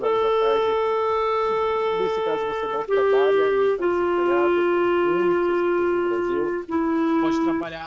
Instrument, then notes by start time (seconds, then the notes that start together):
clarinet
0.00 A4
2.87 G4
3.78 F4
6.68 E4